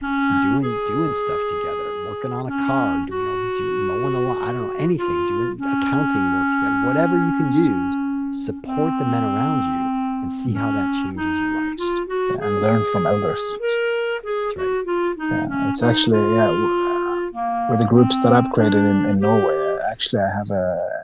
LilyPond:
\new Staff \with { instrumentName = "clarinet" } { \time 4/4 \tempo 4 = 97 cis'4 gis'2. | cis'4 fis'2. | f'4 cis'2.~ | cis'2 c'2~ |
c'4 cis'4 dis'4 f'8 fis'8 | gis'2 ais'4 gis'8 fis'8 | f'8 dis'8 cis'8 dis'8 f'2 | ais4 c'4 d'4 g'4 | }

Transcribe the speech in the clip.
doing doing stuff together, working on a car, you know, do mowing the lawn, I don't know, anything, doing accounting work together, whatever you can do, support the men around you and see Mm. how that changes your life. Yeah, and learn from elders. That's right. Yeah, it's actually yeah. Uh, with the groups that I've created in in Norway, uh, actually I have a